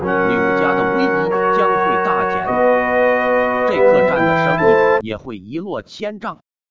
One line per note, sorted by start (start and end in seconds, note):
0.00 2.45 F#3
0.00 1.30 C#4
0.00 2.45 A#4
0.00 1.29 F#5
1.29 3.73 F#4
1.29 2.46 C#5
2.45 3.74 B3
2.45 4.58 B4
2.45 3.72 D#5
3.72 3.95 G3
3.72 4.15 B3
3.72 4.15 E5
3.95 4.16 F#3
4.15 4.58 E3
4.15 5.01 E4
4.15 4.57 G5
4.57 5.01 A3
4.57 5.01 C5
4.57 5.00 A5